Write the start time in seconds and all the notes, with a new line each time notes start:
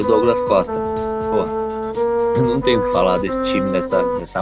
0.00 B3
0.66 A3
1.94 A#3
2.60 B3
3.26 C4
3.89 B3